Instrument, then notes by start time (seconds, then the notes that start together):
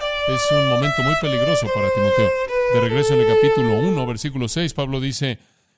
violin
0.00 D5
0.82 E5
1.23 D5
1.65 C5
2.48 B4
2.88 A4